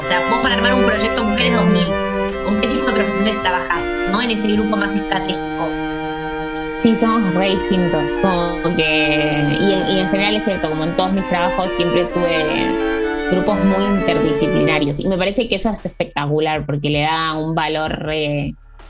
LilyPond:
<<
  \new Staff \with { instrumentName = "violin" } { \time 4/4 \tempo 4 = 129 e''4 d''4 e''8 f''8 d''4~ | d''4 e''2. | f''4 g''2.~ | g''1 |
ais''4. gis''8 g''2~ | g''1 | a''4 ais''4 g''4 a''8 g''8 | fis''4 e''2 d''4 | }
  \new Staff \with { instrumentName = "violin" } { \time 4/4 c''4 b'4 c''2 | b'4 c''2. | ais'1~ | ais'1~ |
ais'1~ | ais'1 | c''4 d''4 c''8. ais'16 a'4~ | a'4 b'4 a'2 | }
  \new Staff \with { instrumentName = "viola" } { \time 4/4 g'2. a'4 | g'1 | f'4 dis'2.~ | dis'1 |
f'2 dis'2~ | dis'1~ | dis'4 f'4 dis'8 e'4.~ | e'8 d'4 cis'16 b16 cis'4 fis'4 | }
  \new Staff \with { instrumentName = "cello" } { \time 4/4 c'4 g4 c'4 f4 | g4 c'2. | d'4 dis'2 dis4~ | dis2. dis'4 |
d'2 dis'2 | dis2 dis'4 cis'4 | c'4 ais4 c'4 cis'4 | d'4 g4 a4 d4 | }
>>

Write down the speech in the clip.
O sea, vos para armar un proyecto Mujeres 2000, ¿con qué tipo de profesionales trabajás, ¿no? En ese grupo más estratégico. Sí, somos re distintos. Como que, y en, general es cierto, como en todos mis trabajos siempre tuve grupos muy interdisciplinarios. Y me parece que eso es espectacular porque le da un valor re,